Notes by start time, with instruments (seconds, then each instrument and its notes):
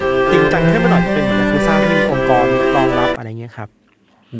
0.00 cello C3 E4, viola G4, clarinet C5
0.25 cello D3 F4
0.51 cello E3 G4, viola C5
0.77 cello F3
1.05 cello G3, clarinet D5
1.30 cello D4
1.56 cello G4, viola B4
1.85 cello F4
2.09 cello C3 E4, viola G4, clarinet C5
2.63 cello C4
2.89 cello B3, clarinet D5